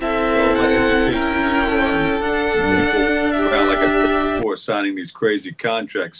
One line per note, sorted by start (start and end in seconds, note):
0.00 1.10 C4
0.00 2.22 E4
0.00 1.12 A4
0.00 0.55 E5
0.55 1.10 F#5
1.10 2.20 C#4
1.10 1.67 A#4
1.10 2.21 G5
1.67 3.34 A4
2.20 4.42 D4
2.20 4.43 D4
2.20 3.31 F#5
3.31 4.43 G4
3.31 4.42 E5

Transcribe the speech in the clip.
it's all about education. You know, um, yeah. people around, like I said before, signing these crazy contracts.